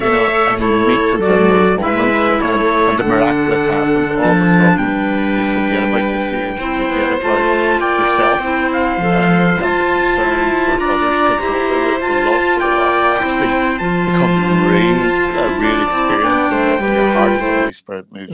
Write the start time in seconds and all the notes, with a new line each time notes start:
0.00 A3 A4 C#5 E5
0.58 E4 A4 C#5
1.18 F#3 F#4 D5
1.79 G#3 E4 B4 E5
2.39 A3 A4 C#5
2.98 D3 D4 F#5
4.21 F3 A5
4.77 G3 B4 G5
6.58 C4 E4 C5
6.89 B3
7.21 A3 F4 A5
7.79 A#3 D5 G5
8.38 C4 E4 C5
8.72 F5
8.97 F3 A4
9.59 F4 A5
10.20 E4
10.78 D4 D5 A#5
11.39 E4 G4 C5
12.01 F4 A5
12.59 A#3 D5 G5
13.18 C4 E4 C5
13.78 F3 F4 A5
15.00 F4
15.31 E4
15.60 D4 D5
15.91 C4 E4
16.21 B3 D4 G5
16.50 A3 C5
16.78 G3 G4 B4
17.13 F4
17.39 A3 E4 C5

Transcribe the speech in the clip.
You know, and He meets us in those moments, and and the miraculous happens. All of a sudden, you forget about your fears, you forget about yourself, Yeah. and and the concern for others takes over. The the love for the lost actually becomes real a real experience in your in your heart as the Holy Spirit moves